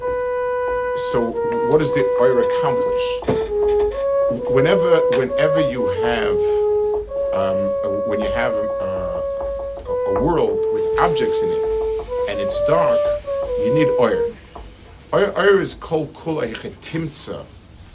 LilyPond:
\new Staff \with { instrumentName = "horn" } { \time 4/4 \tempo 4 = 134 b'2. ais'4 | b'2.~ b'16 a'8 gis'16~ | gis'8. cis''4 b'2 cis''16~ | cis''8. b'8 a'8 gis'2 cis''16~ |
cis''1~ | cis''2 b'4 a'4~ | a'2. b'8 cis''8 | d''4. cis''8 b'4. ais'8 | }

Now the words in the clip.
So what does the Or accomplish? Whenever, whenever you have, um, when you have uh, a, world with objects in it and it's dark, you need oil. Oil, oil is called kula timtza